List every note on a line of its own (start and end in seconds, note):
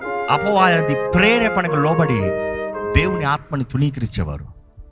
0.00 0.54 C#4
0.00 0.28 F4
0.00 0.28 G#4
0.00 0.55 F5
0.28 0.54 G4
0.28 0.55 A#4
0.54 1.09 G#3
0.54 1.63 G#4
0.54 1.64 C5
0.54 1.11 D#5
1.10 1.64 F3
1.10 1.66 F5
1.63 1.90 A#3
1.63 2.17 F4
1.63 2.72 A#4
1.63 2.20 C#5
1.90 2.17 G#3
2.17 2.74 G3
2.17 3.26 D#4
2.17 2.73 D#5
2.72 3.30 G#3
2.72 3.27 G#4
2.72 3.28 C5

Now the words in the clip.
అపవాది ప్రేరేపణకు లోబడి దేవుని ఆత్మని తుణీకరించేవారు.